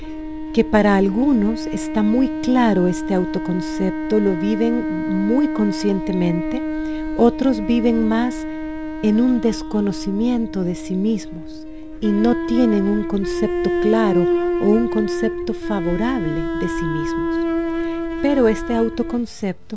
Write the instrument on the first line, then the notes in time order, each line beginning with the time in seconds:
viola
0.00 D#4
12.01 E4
13.21 F4
15.60 E4